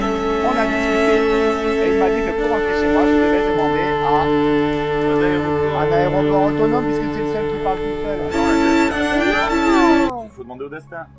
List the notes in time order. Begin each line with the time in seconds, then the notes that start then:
0.00 A3 C#4 A4 E5
2.37 D4 F#5
3.54 D3
8.31 C#4 E4 A5
8.91 D4 F#5
9.19 G5
9.49 C#4 E4 A5